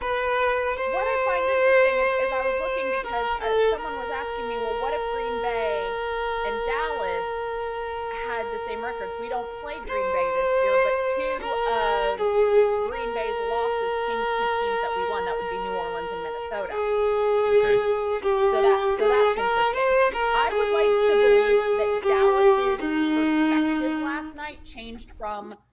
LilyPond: \new Staff \with { instrumentName = "violin" } { \time 4/4 \tempo 4 = 79 b'4 c''2. | ais'8 a'8 ais'2.~ | ais'1~ | ais'4 c''2 ais'4 |
gis'4 ais'2.~ | ais'2 gis'2 | g'4 gis'8 ais'8 c''8 ais'8 gis'4~ | gis'4 g'4 dis'2 | }